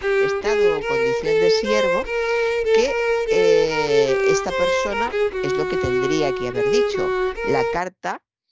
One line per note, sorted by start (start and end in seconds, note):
0.01 0.42 G4
0.43 0.81 G#4
0.81 1.21 A#4
1.24 1.63 A4
1.63 2.04 C5
2.05 2.64 A#4
2.64 2.84 A4
2.86 3.26 A#4
3.26 3.67 A4
3.67 3.88 A#4
3.88 4.07 A4
4.07 4.48 G4
4.48 4.89 C5
4.90 5.10 A#4
5.11 5.31 G#4
5.32 6.54 F#4
6.54 6.94 G#4
6.94 7.35 F#4
7.35 7.76 A#4